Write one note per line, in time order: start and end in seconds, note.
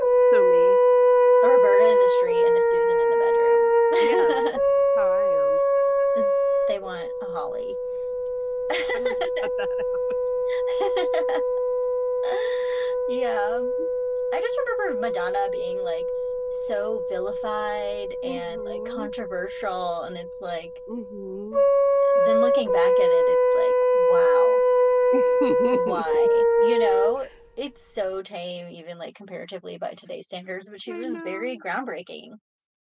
0.00 2.26 B4
2.26 4.53 A#4
4.53 6.79 C#5
6.81 21.51 B4
21.51 22.65 C#5
22.66 26.05 B4
26.05 27.19 A#4